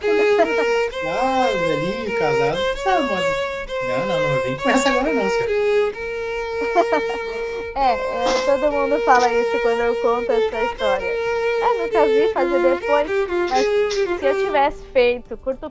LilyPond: \new Staff \with { instrumentName = "violin" } { \time 4/4 \tempo 4 = 131 gis'4 ais'4 c''2~ | c''8 ais'4 c''8 cis''2 | c''2 cis''4 ais'4 | gis'4 ais'2.~ |
ais'4 c''2 ais'4~ | ais'2~ ais'8 a'8 ais'8 c''8 | ais'2 a'4 f'4 | ais'8 g'8 f'8 gis'4 g'16 f'16 g'4 | }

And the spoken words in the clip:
quando ah, velhinho, casado, quem sabe, mas. Não, não, não vem com essa agora, não, senhor. é, é, todo mundo fala isso quando eu conto essa história. É, nunca vi fazer depois, mas se eu tivesse feito curto